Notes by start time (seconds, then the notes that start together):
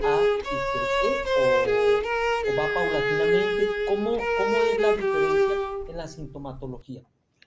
0.00 G#4
0.44 C#5
1.25 C5
1.65 G#4
2.03 A#4
2.43 G#4
4.19 A#4
4.78 G#4
5.00 G4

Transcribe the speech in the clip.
A y que el E o, o va paulatinamente? ¿Cómo, ¿Cómo es la diferencia en la sintomatología?